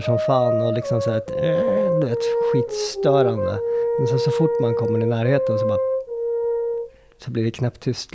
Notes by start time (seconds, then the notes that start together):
0.00 D#5
0.81 C#5
1.25 C5
2.08 A#4
2.67 G#4
2.93 G4
3.34 C5
3.52 A#4
5.21 C5
6.07 A#4